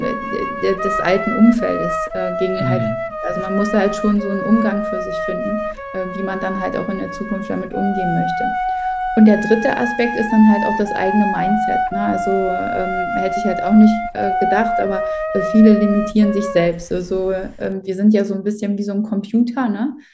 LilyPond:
\new Staff \with { instrumentName = "flute" } { \time 4/4 \tempo 4 = 115 cis''4. dis''8 e''4 dis''4 | e''2 dis''2 | cis''4 dis''2 cis''4~ | cis''2~ cis''8. fis''4~ fis''16~ |
fis''4.~ fis''16 gis''2 a''16~ | a''8. gis''4 fis''4 f''4~ f''16~ | f''2. fis''4 | f''8 dis''2~ dis''8 cis''4 | }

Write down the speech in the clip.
des alten Umfeldes, äh, gegen halt, mhm. halt, also man muss halt schon so einen Umgang für sich finden, äh, wie man dann halt auch in der Zukunft damit umgehen möchte. Und der dritte Aspekt ist dann halt auch das eigene Mindset. Ne? Also ähm, hätte ich halt auch nicht äh, gedacht, aber äh, viele limitieren sich selbst. Also ähm, wir sind ja so ein bisschen wie so ein Computer, ne?